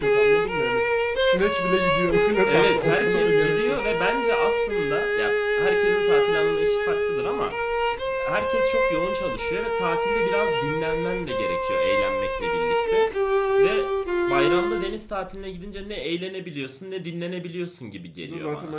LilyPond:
\new Staff \with { instrumentName = "violin" } { \time 4/4 \tempo 4 = 128 gis'4 ais'4. c''8 cis''4~ | cis''8 gis'8 ais'4 gis'2 | ais'2 gis'2~ | gis'1 |
ais'4 c''2. | ais'1 | c''2~ c''8 ais'4 a'8 | g'2 f'2 | }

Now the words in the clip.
yok anladın mı yani sinek bile gidiyor böyle tatile, Evet herkes gidiyor yok. ve bence aslında ya herkesin tatil anlayışı farklıdır ama herkes çok yoğun çalışıyor ve tatilde biraz dinlenmen de gerekiyor eğlenmekle birlikte ve bayramda deniz tatiline gidince ne eğlenebiliyorsun ne dinlenebiliyorsun gibi geliyor zaten bana.